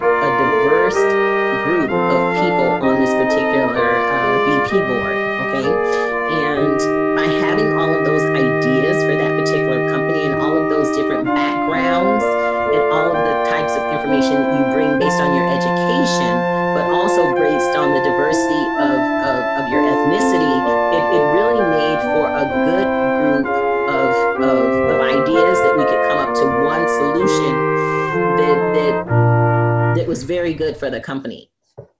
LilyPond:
<<
  \new Staff \with { instrumentName = "trumpet" } { \time 4/4 \tempo 4 = 64 d''4 dis''4 f''4 dis''4 | d''4 dis''4 d''4 dis''4~ | dis''1 | f''2 g''2 |
a''2~ a''8 g''8 a''4~ | a''2. g''4~ | g''4 f''4 e''4 f''8 dis''8 | d''4 c''2 ais'4 | }
  \new Staff \with { instrumentName = "horn" } { \time 4/4 ais'2 a'4 g'8 a'8 | ais'1~ | ais'1~ | ais'8 c''8 d''2 c''4~ |
c''1 | e''4 a'4 d''2 | c''4 gis'8 ais'8 c''2 | ais'2 a'4 f'4 | }
  \new Staff \with { instrumentName = "trombone" } { \time 4/4 f'4 g'4 c'8 d'8 dis'4 | f'4 g'4 gis'8 f'8 g'4~ | g'1 | f'2. e'4 |
f'1 | e'4 f'2~ f'8 d'8 | e'4 f'4 g'4 f'4~ | f'4 g'4 f'8 dis'8 d'4 | }
  \new Staff \with { instrumentName = "tuba" } { \time 4/4 ais8 a8 g4 f4 c'4 | ais8 gis8 g4 ais4 dis4~ | dis2. dis'4 | d'8 c'8 ais8 a8 ais4 c'4 |
f2 f'4. e'8 | d'8 cis'8 d'8 c'8 ais8 a8 ais8 b8 | c'4 cis'4 c'8 ais8 a4 | ais4 dis4 f4 ais,4 | }
>>